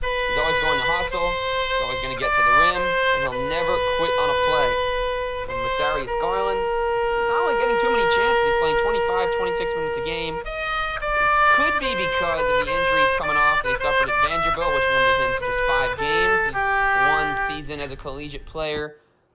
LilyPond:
\new Staff \with { instrumentName = "oboe" } { \time 4/4 \tempo 4 = 109 b'2 c''2 | d''4 c''4 b'2~ | b'2 c''4 ais'4~ | ais'1~ |
ais'2. dis''4 | d''4. c''4 b'8 c''4 | d''8. b'16 c''8 d''8 e''8 c''4. | b'4 a'4 g'2 | }